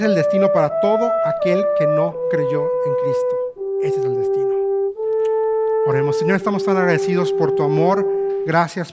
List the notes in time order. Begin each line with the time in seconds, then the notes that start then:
0.00 D5
0.69 E5
1.39 D5
2.11 B4
3.56 G4
4.95 A4
6.40 G4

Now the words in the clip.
el destino para todo aquel que no creyó en Cristo. Ese es el destino. Oremos, Señor, estamos tan agradecidos por tu amor. Gracias,